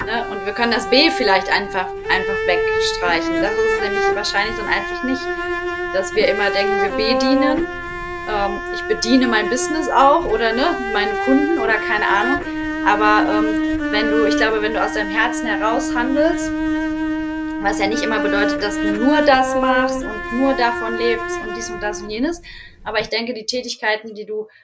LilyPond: \new Staff \with { instrumentName = "cello" } { \time 4/4 \tempo 4 = 87 g'2. a'4~ | a'8 e'8 a'8 g'8 f'2~ | f'4 g'4 c'4 f'4~ | f'2. g'4~ |
g'4 f'4 dis'2 | d'4 dis'2.~ | dis'2 d'4 dis'8 d'8 | c'4 f'2. | }